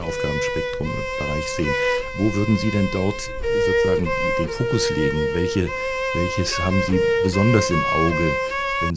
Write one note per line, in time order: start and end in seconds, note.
0.02 0.83 B4
0.83 1.64 C5
1.64 2.00 B4
2.00 3.42 C5
3.42 4.03 A#4
4.05 4.45 C5
4.47 5.66 A#4
5.66 6.47 C5
6.51 6.70 C#5
6.70 6.90 C5
6.92 7.32 A#4
7.32 7.71 C5
7.71 8.10 C#5
8.10 8.50 C5
8.50 8.90 C#5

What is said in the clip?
Aufgabenspektrum und Bereich sehen. Wo würden Sie denn dort sozusagen den Fokus legen? Welche, welches haben Sie besonders im Auge, wenn